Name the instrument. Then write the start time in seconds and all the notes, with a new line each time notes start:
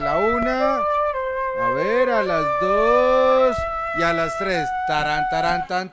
flute
0.00 E5
0.59 D5
1.13 C5
2.25 D5
3.37 E5
4.51 F#5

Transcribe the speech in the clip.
la una, a ver, a las dos y a las tres. Tarán, tarán, tan,